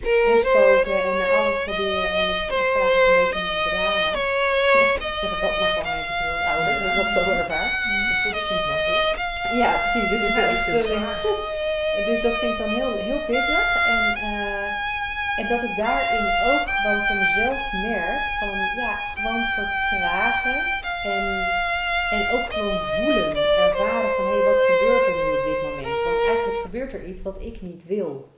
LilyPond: \new Staff \with { instrumentName = "violin" } { \time 4/4 \tempo 4 = 72 ais'8 c''8 cis''4 dis''4 c''4 | dis''4 cis''4 dis''4 f''4~ | f''4 fis''4 dis''4 f''4~ | f''4 dis''2. |
f''4 gis''2 f''4 | g''4 gis''2 g''4~ | g''4 f''2 dis''4 | d''8 c''2~ c''8 ais'4 | }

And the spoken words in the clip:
En spoken en alles proberen. En het is echt eigenlijk een beetje een drama. Ja, zeg ik ook maar gewoon eventjes als ouder. Ja. Dat ik dat zo ervaar. Mm. Opvoeden is niet makkelijk. Ja, precies. Dit is echt, heel eh, zwaar. dus dat vind ik dan heel, heel pittig. En, eh, en dat ik daarin ook gewoon voor mezelf merk van ja, gewoon vertragen en, en ook gewoon voelen, ervaren van hé, hey, wat gebeurt er nu op dit moment? Want eigenlijk gebeurt er iets wat ik niet wil.